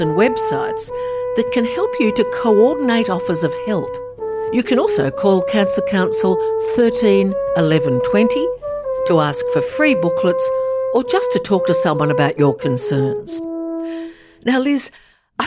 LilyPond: \new Staff \with { instrumentName = "horn" } { \time 4/4 \tempo 4 = 136 a'2 b'2~ | b'1~ | b'4. a'4 gis'4 cis''8~ | cis''4. a'2 b'8~ |
b'8 cis''4 b'2 d''8 | c''4 b'4 c''2~ | c''4 b'4 c''4 b'4 | a'8 b'8 gis'4 e'2 | }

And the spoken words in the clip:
and websites that can help you to coordinate offers of help. You can also call Cancer Council 13 11 20 to ask for free booklets or just to talk to someone about your concerns. Now, Liz, I